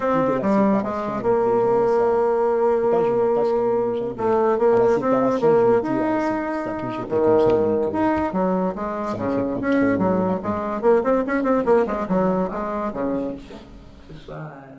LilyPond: \new Staff \with { instrumentName = "bassoon" } { \time 4/4 \tempo 4 = 144 c'4 g4 gis4 ais4~ | ais1~ | ais2 a4 ais4 | c'4 ais4 dis'2~ |
dis'4 dis2 dis'4 | fis4 gis4 cis4 cis'4 | fis4 gis4 ais8 c'8 cis'8 c'8 | ais8 gis8 fis4 gis4 cis4 | }